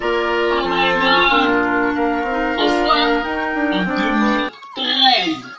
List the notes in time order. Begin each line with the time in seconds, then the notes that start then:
0.00 A#3 F4 A#4 D5
0.63 F3 A4 C5
0.97 C4
1.12 F4
1.28 A#2 D4 F4 A#4
1.94 A#3 A#4 F5
2.23 C4
2.30 D#4
2.57 D4 F4
2.90 A#3 D4
3.22 D#4 G5
3.54 D4
3.84 C4 D4 D5
4.19 B3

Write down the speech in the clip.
Oh my god! En soi, en 2013.